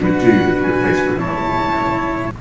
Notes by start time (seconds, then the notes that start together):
0.00 D4 F#4 B4 F#5
0.62 G#5
1.16 C#4 E4 C#5 A5